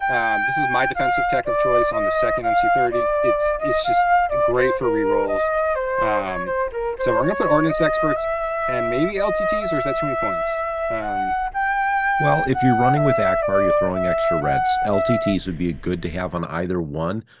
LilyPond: \new Staff \with { instrumentName = "flute" } { \time 4/4 \tempo 4 = 125 g''2 f''4 d''4 | dis''4 f''4 d''4. dis''8 | f''4 d''8 c''8 ais'4 dis''4 | c''4 cis''8 c''8 ais'8 c''8 cis''4 |
dis''4 e''2 dis''4 | e''2. fis''4 | g''2 fis''4 e''4 | d''4 e''4 fis''4 e''4 | }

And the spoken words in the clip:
Um, this is my defensive tech of choice on the second MC30. It's it's just great for rerolls. Um, so I'm gonna put ordnance experts and maybe LTTs, or is that too many points? Um, Well, if you're running with Ackbar, you're throwing extra reds. LTTs would be good to have on either one,